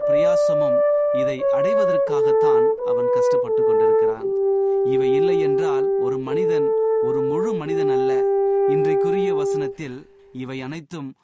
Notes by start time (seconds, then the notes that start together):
0.00 D5
1.38 C#5
2.07 A4
2.77 B4
3.45 A4
4.20 G4
6.26 A4
7.65 G4